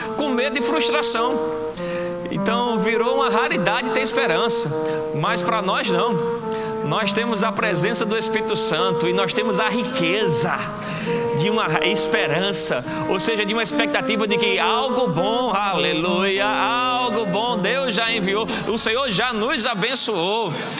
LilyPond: \new Staff \with { instrumentName = "bassoon" } { \time 4/4 \tempo 4 = 103 a4 ais4 dis4 f4 | g8 a8 ais4 f8 a8 ais4 | dis4 f4 ais4 a4 | g4 f4 a4 ais4 |
b4 c'8 ais8 gis4 ais4 | dis2 dis'4. d'8 | c'8 ais8 a8 b8 c'8 gis8 f8 g8 | c2 f4 f,4 | }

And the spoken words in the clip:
com medo de frustração. Então virou uma raridade ter esperança, mas para nós não. Nós temos a presença do Espírito Santo e nós temos a riqueza de uma esperança, ou seja, de uma expectativa de que algo bom, aleluia, algo bom Deus já enviou, o Senhor já nos abençoou